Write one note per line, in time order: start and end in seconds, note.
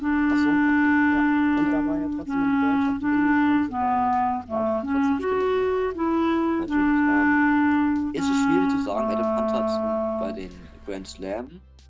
0.00 2.22 D4
2.25 2.99 C#4
2.99 3.69 D4
3.69 4.43 B3
4.47 4.82 A3
4.82 5.19 C#4
5.19 5.93 F#4
5.95 6.66 E4
6.66 8.13 D4
8.13 8.88 C#4
8.91 10.39 A3